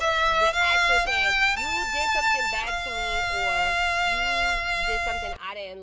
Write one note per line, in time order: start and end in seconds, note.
0.00 0.53 E5
0.53 1.06 F5
1.06 1.56 G5
1.56 2.63 A5
2.66 5.34 F5